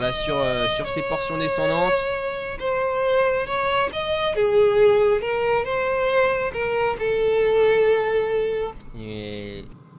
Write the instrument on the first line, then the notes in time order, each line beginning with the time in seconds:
violin
0.00 D#5
0.84 C#5
2.59 C5
3.46 C#5
3.92 D#5
4.35 G#4
5.21 A#4
5.64 C5
6.53 A#4
6.98 A4